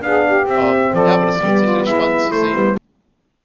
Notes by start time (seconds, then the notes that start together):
0.00 B3 D4 G#4 F5
0.26 G4
0.45 C4 E5
0.92 F3 A4 D5
1.40 G3 B3 G4
1.62 F4
1.85 G#3 E4 E5
2.30 A3 C5
2.53 G3 B3